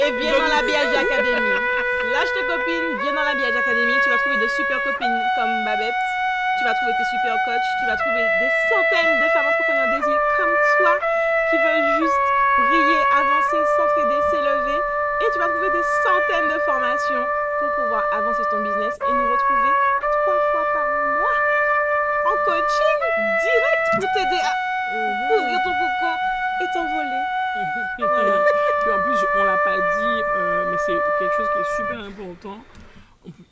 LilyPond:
\new Staff \with { instrumentName = "trumpet" } { \time 4/4 \tempo 4 = 60 b'2. cis''4~ | cis''4 fis''2. | e''2 d''4 e''4 | cis''4. d''2~ d''8~ |
d''2. cis''4 | d''2. e''4 | fis''1 | d''1 | }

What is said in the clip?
et viens dans la BH Academy. Lâche tes copines, viens dans la BH Academy. Tu vas trouver de super copines comme Babette. Tu vas trouver tes super coachs. Tu vas trouver des centaines de femmes entrepreneurs des îles comme toi qui veulent juste briller, avancer, s'entraider, s'élever. Et tu vas trouver des centaines de formations pour pouvoir avancer ton business et nous retrouver trois fois par mois en coaching direct pour t'aider à. Ouvrir ton cocon et t'envoler. voilà. Puis en plus, on l'a pas dit, euh, mais c'est quelque chose qui est super important.